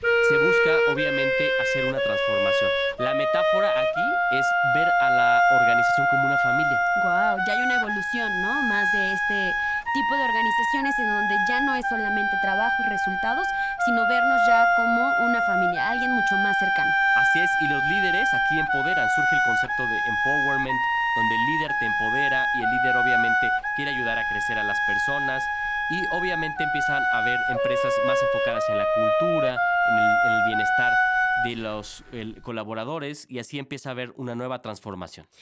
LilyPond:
\new Staff \with { instrumentName = "clarinet" } { \time 4/4 \tempo 4 = 61 ais'4 c''4 cis''4 dis''4 | f''2.~ f''8 fis''8 | gis''2 ais''4 gis''4 | g''2 f''2 |
g''2. fis''4 | gis''4 ais''4 gis''4 fis''4 | gis''2. fis''4 | cis''4 dis''4 f''4 fis''4 | }